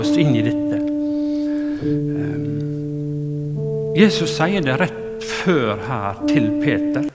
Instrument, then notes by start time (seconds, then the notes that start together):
tuba
0.00 D4
1.81 D3
3.55 A3
6.20 D4